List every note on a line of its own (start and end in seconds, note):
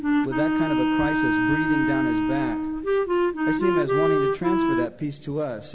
0.00 0.26 D4
0.29 2.83 D#4
2.83 3.06 G4
3.06 3.32 F4
3.33 3.59 D#4
3.59 3.84 F4
3.86 4.37 G4
4.41 4.87 E4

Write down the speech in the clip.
with that kind of a crisis breathing down his back. I see him as wanting to transfer that peace to us.